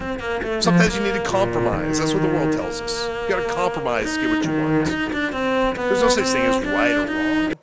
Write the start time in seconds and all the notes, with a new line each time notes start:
0.00 C4
0.19 A#3
0.42 A3
0.65 F3
0.87 A#3
1.29 A#2
1.73 D#3
2.60 A#3
4.04 D#4
4.43 D#3
4.89 D#4
5.12 D4
5.32 C4
5.75 B3
6.18 C4
6.64 D4
7.07 D#4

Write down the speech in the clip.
Sometimes you need to compromise. That's what the world tells us. You got to compromise to get what you want. There's no such thing as right or wrong.